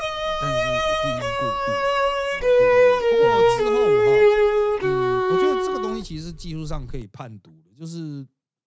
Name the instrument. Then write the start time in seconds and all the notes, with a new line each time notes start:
violin
0.00 D#5
1.21 C#5
2.42 B4
3.01 A#4
3.58 G#4
4.81 F#4